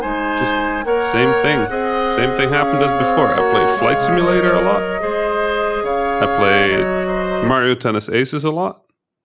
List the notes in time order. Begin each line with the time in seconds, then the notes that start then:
0.00 G#3 D#4 C5 G#5
0.84 A#3 A#4 C#5 F#5
1.68 C4 G#4 D#5
2.52 C#4 C#5 F5
2.96 C4
3.34 A#3 F#4 F#5
3.75 G#3 G#4 F5
4.17 F#3 A#4 D#5
4.99 G#3 G#4 C5
5.82 C#3 C#5 F5
6.68 F#3 F#4 D#5
7.07 C5